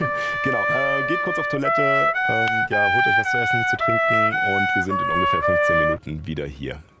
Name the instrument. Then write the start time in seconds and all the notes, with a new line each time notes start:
trumpet
0.00 D5
1.63 E5
2.14 F#5
2.70 G5
3.24 F#5
3.79 E5
4.31 F#5
4.89 C#5
5.41 D5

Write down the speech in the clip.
genau, äh, geht kurz auf Toilette, ähm, ja, holt euch was zu essen, zu trinken und wir sind in ungefähr 15 Minuten wieder hier.